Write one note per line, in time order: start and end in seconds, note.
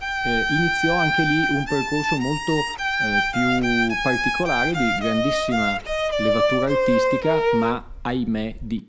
0.00 1.66 G5
1.66 2.20 A5
2.20 2.76 A#5
2.78 3.33 G5
3.33 3.60 F5
3.62 3.89 G5
3.89 4.44 G#5
4.45 4.72 G5
4.73 5.00 F5
5.00 5.51 D#5
5.51 5.79 F5
5.85 6.11 D#5
6.11 6.67 D5
6.67 7.21 C5
7.21 7.77 A#4